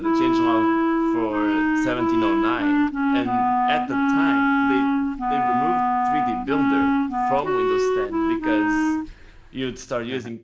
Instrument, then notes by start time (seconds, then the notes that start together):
clarinet
0.00 E4
1.28 D#4
1.95 E4
2.57 D4
2.91 C#4
3.23 B3
3.87 C#4
5.17 B3
6.45 C#4
7.09 B3
7.43 F#4
8.09 E4
8.38 D#4